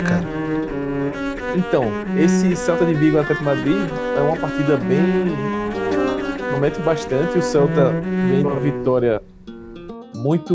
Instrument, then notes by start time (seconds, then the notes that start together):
cello
0.00 F3
0.22 D#3
0.70 C#3
1.13 C#4
1.39 B3
1.58 A#3
1.84 G#3
2.05 F#3
2.54 B3
2.94 F#4
3.21 F4
3.43 D#4
3.66 C#4
3.88 B3
4.36 C#4
4.81 F#3
5.27 G#3
5.71 A#3
5.95 C4
6.20 C#4
6.39 B3
6.65 A#3
7.10 B3
7.56 E3
8.02 F#3
8.47 B2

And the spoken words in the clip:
cara? Então, esse Celta de Vigo e Atlético de Madrid é uma partida bem promete bastante. O Celta vem uma vitória muito,